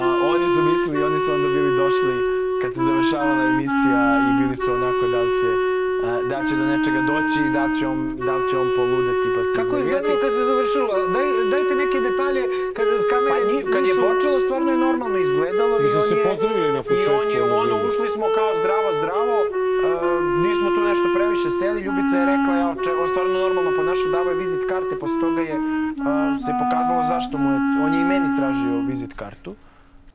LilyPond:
\new Staff \with { instrumentName = "clarinet" } { \time 4/4 \tempo 4 = 66 f'4 fis'2 e'8 dis'8 | cis'4 fis'2 dis'4~ | dis'4 fis'2 gis'4 | fis'2 gis'4 fis'4 |
e'8 fis'8 gis'4 a'8 gis'4. | a'4 gis'8 fis'8 f'2 | cis'4 fis'2~ fis'8 e'8 | dis'8 cis'8 b4 cis'2 | }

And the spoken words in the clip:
oni su mislili, oni su onda bili došli kad se završavala emisija i bili su onako da li će da će do nečega doći i da li će on, da li će on poludeti pa se Kako je izgledalo kad se završilo? Daj, dajte neke detalje kada kamere pa, ni, kad nisu... je počelo, stvarno je normalno izgledalo Mi i on se je... pozdravili na početku. I on je, ono, ušli smo kao zdravo, zdravo. Uh, nismo tu nešto previše seli. Ljubica je rekla, ja, oče, on stvarno normalno ponašao, davo je vizit karte, posle toga je uh, se pokazalo zašto mu je... On je i meni tražio vizit kartu. Uh,